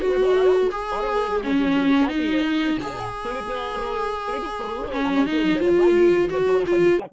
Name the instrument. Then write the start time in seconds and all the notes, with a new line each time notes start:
viola
0.00 F#4
0.71 G#4
1.43 C#4
2.08 D#4
2.81 G#4
4.91 C#4
5.26 D#4
5.59 F4
6.29 F#4
6.66 F4